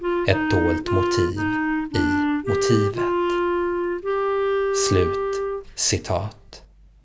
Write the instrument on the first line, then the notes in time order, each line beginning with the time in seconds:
clarinet
0.00 F4
0.29 D#4
0.83 F4
1.33 D#4
1.90 D4
2.43 G4
2.93 F4
4.02 G4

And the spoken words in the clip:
ett dolt motiv i motivet. Slut citat